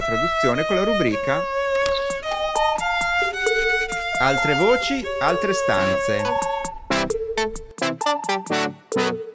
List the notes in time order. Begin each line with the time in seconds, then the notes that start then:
0.00 E5
0.54 D#5
1.11 C#5
2.22 D#5
2.80 F5
3.33 F#5
3.88 F5
5.03 C#5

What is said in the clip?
traduzione con la rubrica Altre voci, altre stanze.